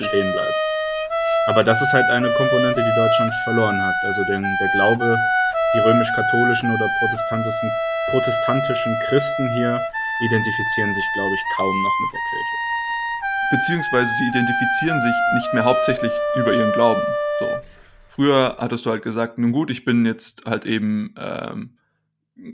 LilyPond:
\new Staff \with { instrumentName = "clarinet" } { \time 4/4 \tempo 4 = 109 dis''2 e''4 fis''4 | d''4 e''4 fis''2 | g''4 fis''4 e''4 fis''4 | g''4 e''2.~ |
e''2 a''2~ | a''8. ais''16 c'''4 ais''2 | g''4 gis''4 g''4 f''4 | dis''4 d''2. | }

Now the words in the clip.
bestehen bleiben. Aber das ist halt eine Komponente, die Deutschland verloren hat. Also den, der Glaube, die römisch-katholischen oder protestantischen, protestantischen Christen hier identifizieren sich, glaube ich, kaum noch mit der Kirche. Beziehungsweise sie identifizieren sich nicht mehr hauptsächlich über ihren Glauben. So. Früher hattest du halt gesagt, nun gut, ich bin jetzt halt eben ähm,